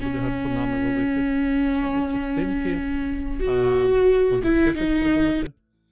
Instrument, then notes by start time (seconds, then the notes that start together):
viola
0.00 C#4
3.39 F#4
4.43 E4
4.74 D#4